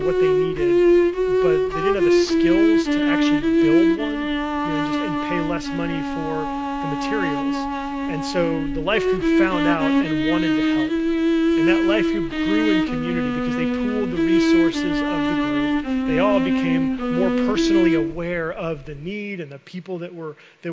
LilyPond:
\new Staff \with { instrumentName = "viola" } { \time 4/4 \tempo 4 = 106 fis'4 f'4 fis'4 g'8 f'8 | e'4 d'4 e'4 d'4~ | d'2 cis'2~ | cis'2.~ cis'8. fis'16~ |
fis'16 e'8 d'8 cis'8 dis'4. e'8.~ | e'4.~ e'16 dis'4 b4~ b16~ | b4 e'4 d'2 | c'2 b4 e'4 | }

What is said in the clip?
what they needed, but they didn't have the skills to actually build one, you know, and just and pay less money for the materials. And so the life group found out and wanted to help. And that life group grew in community because they pooled the resources of the group. They all became more personally aware of the need and the people that were, that